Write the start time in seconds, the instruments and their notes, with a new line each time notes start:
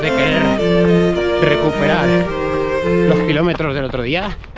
0.00 cello A3, viola C4, violin C5 F5
0.30 cello G3, violin A#4 D#5
0.57 cello F3, viola F4, violin A4 D5
0.87 violin D#5
1.13 cello A#3, violin A#4 D5
1.45 cello A3
1.68 cello G3, viola D#4, violin D#5
1.98 cello F3, viola F4, violin D5
2.24 cello D#3, viola G4, violin C5
2.81 cello F3, viola F4, violin A4
3.10 viola D#4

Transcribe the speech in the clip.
de querer recuperar los kilómetros del otro día